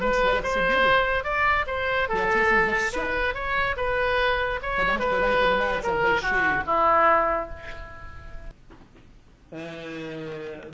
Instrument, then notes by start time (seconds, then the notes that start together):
oboe
0.00 B4
0.43 C5
1.23 D5
1.66 C5
2.09 A4
2.92 B4
3.34 C#5
3.76 B4
4.62 C#5
4.99 B4
5.83 A#4
6.22 F#4
6.66 E4